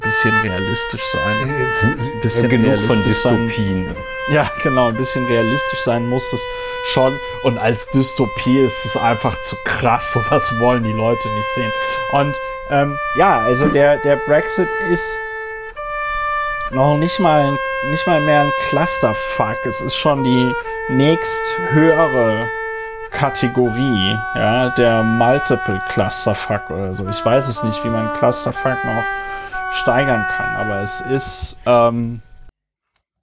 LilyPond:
\new Staff \with { instrumentName = "oboe" } { \time 4/4 \tempo 4 = 61 a'8 ais'8 c''8 a'8 ais'2 | c''8 d''8 c''4 b'2 | c''2 d''4 c''4~ | c''4 d''4 a'2 |
d''4 c''2.~ | c''8 ais'8 a'2~ a'8 g'8 | fis'2.~ fis'8 e'8 | d'4 g'4 fis'2 | }